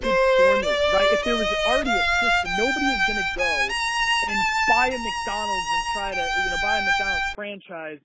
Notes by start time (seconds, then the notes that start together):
0.03 C5
0.62 D5
1.22 D#5
1.84 F5
2.45 G5
3.38 G#5
3.69 A#5
4.28 A5
4.91 A#5
6.12 G5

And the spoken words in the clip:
good formula, right? If there was already a system, nobody is going to go and buy a McDonald's and try to, you know, buy a McDonald's franchise,